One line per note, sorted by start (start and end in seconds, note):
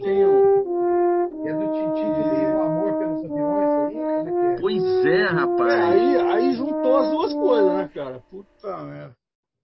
0.00 0.64 G4
0.64 1.30 F4
1.31 3.28 D#4
3.28 3.92 D4
3.92 4.25 D#4
4.25 4.58 F4
4.62 5.28 F#4
5.28 6.55 F4
6.55 7.21 D#4
7.24 7.90 D4